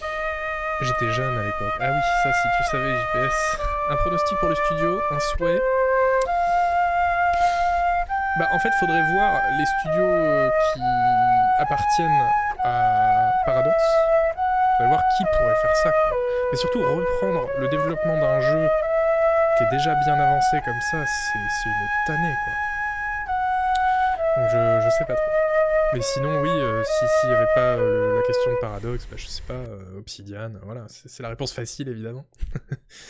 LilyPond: \new Staff \with { instrumentName = "flute" } { \time 4/4 \tempo 4 = 67 dis''2 f''4 dis''4 | d''2 c''4 f''4~ | f''4 g''2 dis''4 | fis''4 gis''4 fis''4 e''4 |
fis''4 dis''4 b'4. cis''8 | dis''4 e''4 fis''4 gis''4~ | gis''2 fis''4 e''4 | dis''4 cis''4 dis''4 b'4 | }